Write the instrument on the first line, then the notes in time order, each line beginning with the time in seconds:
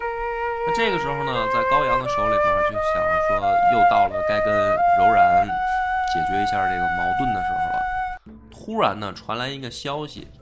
flute
0.00 A#4
1.34 C5
2.04 D5
2.72 D#5
3.41 F5
4.09 D#5
4.76 F5
5.45 F#5